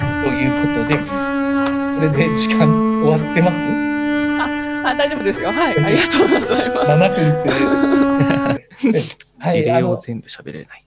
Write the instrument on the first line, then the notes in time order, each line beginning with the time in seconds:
double bass
0.00 D4
1.07 C#4
2.15 A3
3.20 D4
5.36 E4
6.43 B3
7.52 C#4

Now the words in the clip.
うん、ということで、これで時間終わってます？ああ大丈夫ですよ。はい、ありがとうございます。7分って。はい、事例を全部喋れない。